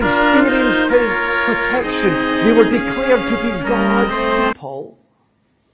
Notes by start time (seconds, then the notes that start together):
0.00 A#3 D4 F4 A#4
0.46 D#4 C5
0.88 F4 A#4 C#5
1.78 C4 D#4 G#4 D#5
2.72 C#4 F5
3.63 G3 A#4 D#5
4.06 A3 C4 C5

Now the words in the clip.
experienced His protection. They were declared to be God's people.